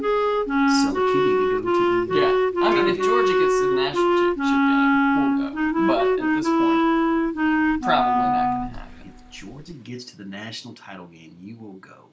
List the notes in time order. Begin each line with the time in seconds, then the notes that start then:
0.00 G#4
0.46 C#4
0.92 F#4
1.62 F4
2.06 F#4
2.52 F4
2.96 F#4
3.93 F4
4.35 C#4
5.52 D#4
5.72 E4
5.96 F#4
6.18 D#4
6.41 E4
7.33 D#4
7.79 B3